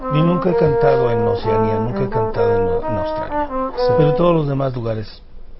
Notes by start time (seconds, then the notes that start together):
0.00 C4
0.48 A#3
1.42 A3
1.90 G3
2.10 A3
2.35 A#3
2.81 D#4
3.29 D4
3.48 C4
3.75 B3